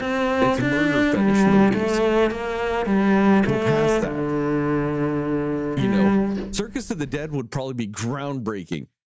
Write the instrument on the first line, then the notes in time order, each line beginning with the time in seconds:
cello
0.00 C4
0.60 D4
1.15 G3
1.73 A3
2.30 A#3
2.85 G3
3.45 A3
4.04 D3
5.79 G3